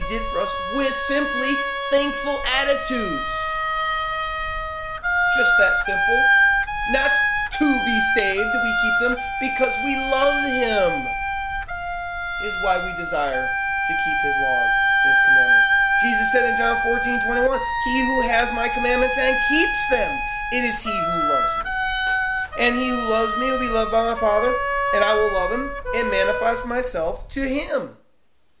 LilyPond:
\new Staff \with { instrumentName = "oboe" } { \time 4/4 \tempo 4 = 72 cis''2. dis''4~ | dis''2 f''4 g''4 | gis''4 g''4 f''4 g''4~ | g''2 f''2 |
g''1~ | g''4 ais''4 gis''2~ | gis''4 e''4 fis''4 dis''4~ | dis''4 cis''2 b'4 | }